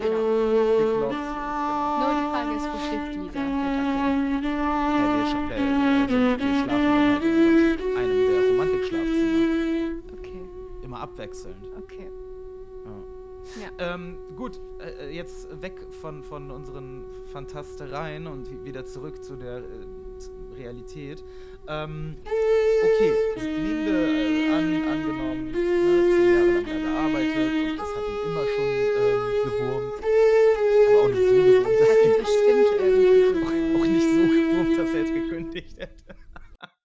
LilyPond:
\new Staff \with { instrumentName = "viola" } { \time 4/4 \tempo 4 = 54 a4 d'2 cis'4 | d'4 cis'8 b16 cis'16 d'8 e'8 fis'4 | e'4 fis'2.~ | fis'1~ |
fis'1 | a'4 dis'2 f'4 | dis'4 gis'2 a'8 gis'8 | fis'8 a'8 gis'8 fis'8 e'2 | }